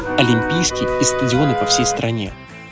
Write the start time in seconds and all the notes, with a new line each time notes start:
0.00 B2 D#4 F#4 B4
0.66 B3 F#4 B4 D#5
1.32 G#3 F5
1.39 G#4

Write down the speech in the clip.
олимпийские и стадионы по всей стране.